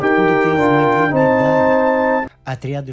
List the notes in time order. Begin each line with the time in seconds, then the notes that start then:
0.00 D#4 G4 A#4 G5
0.56 D4 F4
1.10 C4 D#4 C5 A5